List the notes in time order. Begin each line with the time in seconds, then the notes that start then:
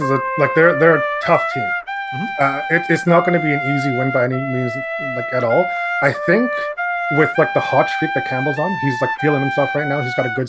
0.00 C5
0.61 D5
1.22 E5
1.51 F5
1.86 G5
3.06 F5
4.31 E5
5.49 F5
6.13 D5
6.77 F5
7.34 G5
8.56 A5
9.18 G5
9.78 F#5